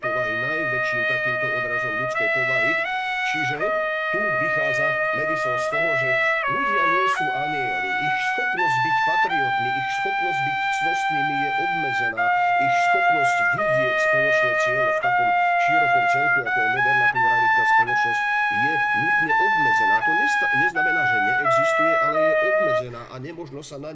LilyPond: \new Staff \with { instrumentName = "trumpet" } { \time 4/4 \tempo 4 = 84 dis''2. e''4 | fis''4 dis''2. | e''4 cis''4 fis''2 | a''4 g''2.~ |
g''4 f''2 dis''4~ | dis''4 f''2 fis''8 gis''8 | a''4 gis''2 a''4 | gis''4 fis''4 e''4 dis''4 | }